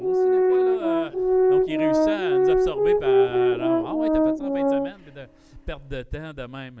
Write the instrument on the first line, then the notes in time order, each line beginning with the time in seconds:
horn
0.00 F#4
0.80 E4
1.13 F#4
1.67 D#4
2.17 F#4
2.74 G#4
3.02 G4
3.31 F#4
3.59 E4
3.88 D#4
4.39 C#4